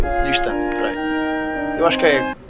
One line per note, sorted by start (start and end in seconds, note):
0.00 0.48 C#4
0.00 0.94 F4
0.00 0.48 G#4
0.00 0.46 F5
0.46 0.94 D4
0.46 1.88 A#4
0.46 0.93 G#5
0.94 2.33 D#4
0.94 1.53 D#4
0.94 1.88 G5
1.55 1.87 D4
1.87 2.33 C4
1.87 2.33 C5
1.87 1.97 G#5
1.97 2.09 G5
2.11 2.33 G#5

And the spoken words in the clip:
no instante, peraí. Eu acho que é